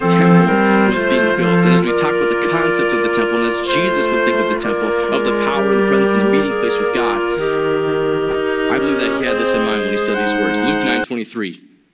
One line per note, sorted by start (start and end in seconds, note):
0.00 0.47 F3
0.00 0.90 C4
0.00 0.46 A4
0.00 1.85 C5
0.46 0.94 G3
0.46 0.91 A#4
0.91 1.36 A3
0.91 5.54 F4
0.91 1.37 C5
1.36 1.82 F3
1.36 1.85 A4
1.85 3.69 A#3
1.85 3.65 A#4
1.85 3.67 D5
3.65 4.62 A3
3.65 4.57 C5
3.65 4.59 C5
4.62 5.07 A#3
4.62 9.23 A#4
4.62 7.38 D5
5.07 5.53 G#3
5.53 6.46 G3
5.53 6.46 G4
6.46 7.37 A#3
6.46 6.92 G#4
6.92 7.38 F4
7.37 8.29 D#3
7.37 9.22 G4
7.37 10.13 D#5
8.34 8.77 D#4
8.77 9.23 C#4
9.23 9.70 C4
9.23 10.15 G#4
9.23 11.04 C5
9.71 11.04 G#3
10.13 11.04 D#4
10.13 11.04 F#5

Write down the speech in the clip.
temple was being built. And as we talk about the concept of the temple, and as Jesus would think of the temple, of the power and the presence and the meeting place with God, I believe that he had this in mind when he said these words. Luke 9 23